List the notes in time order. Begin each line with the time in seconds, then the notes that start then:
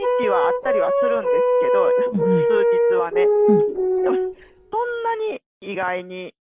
0.00 B4
0.63 C#5
1.23 B4
2.17 A#4
3.11 G#4
3.75 F#4